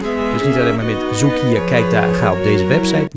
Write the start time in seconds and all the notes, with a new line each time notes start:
0.00 G#3 B3 G#4 E5
0.39 A#3 C#4
0.78 B3 D#4 F#4 D#5
1.19 B4
1.55 F3 G#4 C#5
2.32 F#3 F#4 A#4
2.70 E4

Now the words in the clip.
Dus niet alleen maar met zoek hier, kijk daar, ga op deze website.